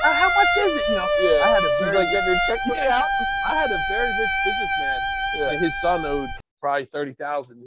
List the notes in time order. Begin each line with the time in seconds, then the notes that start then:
0.00 F5
0.63 D5
1.92 F5
2.54 G5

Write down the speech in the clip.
"Ah, how much is it? You know, Yeah. I had a She's very like getting her checkbook Yeah. out. I had a very rich businessman Yeah. his son owed probably thirty thousand.